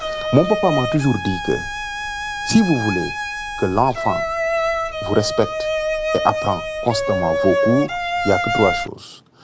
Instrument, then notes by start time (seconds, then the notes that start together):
violin
0.00 D#5
0.98 G#5
3.94 E5
4.91 D#5
6.90 C#5
7.88 F5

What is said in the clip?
Mon papa m'a toujours dit que si vous voulez que l'enfant vous respecte et apprend constamment vos cours, il n'y a que trois choses.